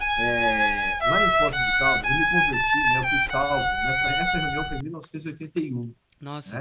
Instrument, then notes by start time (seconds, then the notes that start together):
violin
0.00 G#5
1.00 E5
1.52 F#5
2.03 G#5
2.53 A5
3.02 G5
3.29 F#5